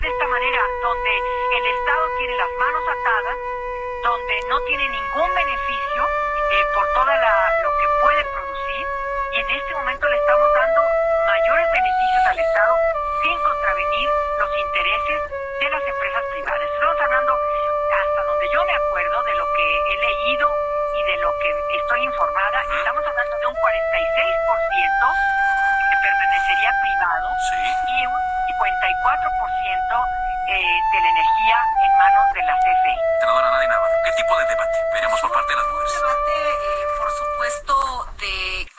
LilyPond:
\new Staff \with { instrumentName = "flute" } { \time 4/4 \tempo 4 = 51 b'1 | cis''4 d''4 e''8 d''8 cis''4~ | cis''8 d''8 e''4 fis''8 e''8 d''4~ | d''4 cis''4 d''2~ |
d''1 | e''4 g''2 fis''4~ | fis''2 a''4 g''8 fis''8 | e''2 d''2 | }